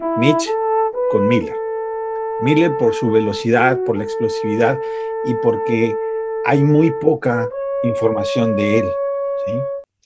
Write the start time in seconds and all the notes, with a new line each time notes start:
0.00 E4
0.45 A4
0.93 B4
1.40 A4
3.52 F#4
3.94 A4
7.27 B4
7.50 C#5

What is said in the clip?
Mitch con Miller. Miller por su velocidad, por la explosividad y porque hay muy poca información de él, ¿sí?